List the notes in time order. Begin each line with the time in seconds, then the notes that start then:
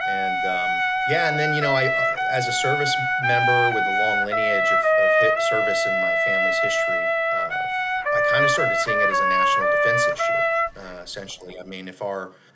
0.00 F#5
1.61 E5
2.16 F#5
3.23 G5
3.71 F#5
4.30 E5
4.83 D#5
5.36 E5
7.50 F#5
8.05 D5
8.58 E5
8.86 D5
9.11 C#5
9.60 D5
10.18 E5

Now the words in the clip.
And um, yeah, and then you know, I as a service member with a long lineage of, of service in my family's history, uh, I kind of started seeing it as a national defense issue. Uh, essentially, I mean, if our